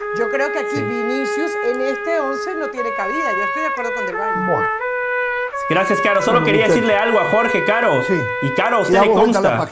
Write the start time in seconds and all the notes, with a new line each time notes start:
0.00 G#4
2.76 C#5
3.77 B4
4.13 A4
4.80 B4
5.51 C#5
6.18 B4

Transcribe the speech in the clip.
Yo creo que aquí Vinicius en este 11 no tiene cabida. Yo estoy de acuerdo con Del Valle. Bueno. Gracias, Caro. Solo quería decirle algo a Jorge, Caro. Sí. Y Caro, usted le consta.